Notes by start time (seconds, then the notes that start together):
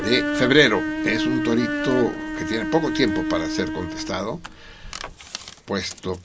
0.00 D4
0.53 D#4
1.57 D4
2.05 D#4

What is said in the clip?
de febrero. Es un torito que tiene poco tiempo para ser contestado, puesto